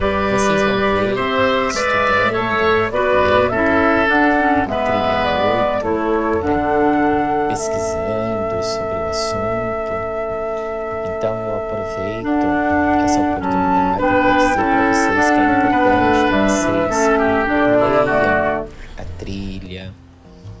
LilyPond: <<
  \new Staff \with { instrumentName = "flute" } { \time 4/4 \tempo 4 = 103 d''2 e''2~ | e''4 d''4 e''4 fis''4 | e''4 d''4 cis''4 fis''4~ | fis''4 e''2.~ |
e''1~ | e''4 fis''2 a''4 | g''2 fis''2 | e''2 d''2 | }
  \new Staff \with { instrumentName = "oboe" } { \time 4/4 b'2 c''4 d''4 | cis''4 b'4 a'2 | b'2 a'2~ | a'1~ |
a'1~ | a'1 | b'4 a'2 b'4~ | b'4 a'8 g'4 e'8 fis'4 | }
  \new Staff \with { instrumentName = "clarinet" } { \time 4/4 g'2. b'4 | a'4 fis'4 e'4 d'8 cis'8 | b2 e'4 d'4~ | d'4 cis'2.~ |
cis'1~ | cis'4 d'2 cis'4 | d'4 e'4 d'2~ | d'4 cis'4 d'4 a4 | }
  \new Staff \with { instrumentName = "bassoon" } { \time 4/4 g2 c'4 gis4 | a4 b4 cis'4 d'4 | gis2 a4 d4~ | d4 a2.~ |
a1~ | a4 d'2 fis4 | b4 cis'4 d'8 cis'8 b8 a8 | g8 e8 a4 d2 | }
>>